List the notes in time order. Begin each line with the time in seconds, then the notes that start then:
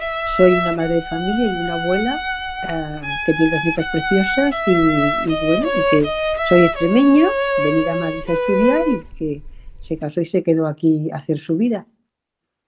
0.00 E5
0.79 F#5
3.02 G#5
3.78 F#5
4.51 E5
5.28 D#5
5.63 C#5
6.03 D#5
6.37 E5
6.75 C#5
8.26 B4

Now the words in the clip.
Soy una madre de familia y una abuela Ah, que tiene dos nietas preciosas y, bueno, y que soy extremeña, venida a Madrid a estudiar y que se casó y se quedó aquí a hacer su vida.